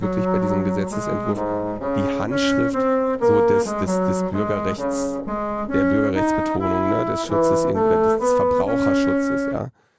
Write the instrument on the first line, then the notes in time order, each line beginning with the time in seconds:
bassoon
0.01 F#3
0.90 G#3
1.35 G#2
1.79 C#3
2.29 C#4
2.73 C4
3.20 A#3
3.64 G#3
3.86 F#3
4.32 G#3
4.76 C#3
5.26 G#3
5.67 C#4
6.14 D#4
6.59 E4
7.28 E3
7.73 A3
8.19 B3
8.65 C#4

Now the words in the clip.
wirklich bei diesem Gesetzesentwurf die Handschrift so des, des, des Bürgerrechts, der Bürgerrechtsbetonung, ne, des Schutzes irgendwo, des, des Verbraucherschutzes, ja.